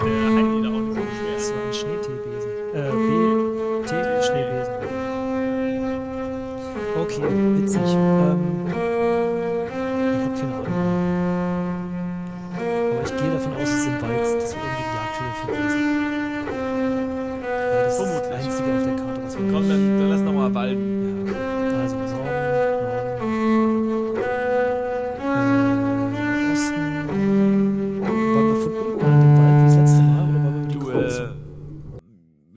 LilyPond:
\new Staff \with { instrumentName = "double bass" } { \time 4/4 \tempo 4 = 62 a4 gis2 a4 | b4 c'2 gis8 g8 | f4 ais4 c'4 f4~ | f4 ais8 c'8 d'8 ais8 dis'4 |
d'4 c'4 b4 c'4 | g2 c'4 b4 | a4 b4 cis'4 d'4 | g4 a4 d2 | }